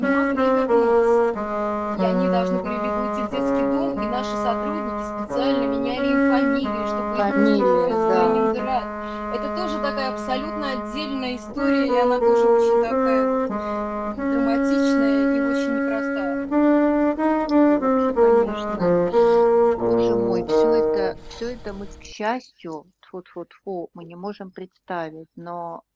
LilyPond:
\new Staff \with { instrumentName = "bassoon" } { \time 4/4 \tempo 4 = 91 cis'8 c'8 ais4 gis4 fis4 | gis4 cis4 gis2 | cis4 cis'4 gis4 cis'8 b8 | a4 gis2.~ |
gis4. cis'8 b8 ais4 c'8~ | c'8 gis4 cis'2~ cis'8~ | cis'4 d'4 dis'8 d'8 c'8 ais8 | gis8 f8 ais4 ais,4 dis4 | }